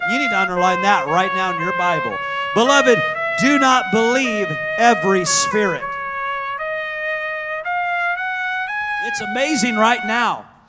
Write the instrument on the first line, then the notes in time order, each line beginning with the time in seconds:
trumpet
0.00 F5
0.55 C5
1.06 C#5
1.59 C5
2.10 C#5
2.64 D#5
3.14 E5
3.70 F#5
4.23 D#5
5.26 C#5
5.51 B4
5.79 C#5
6.58 D#5
7.64 F5
8.16 F#5
8.67 G#5
9.20 F#5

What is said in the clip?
You need to underline that right now in your Bible. Beloved, do not believe every spirit. It's amazing right now.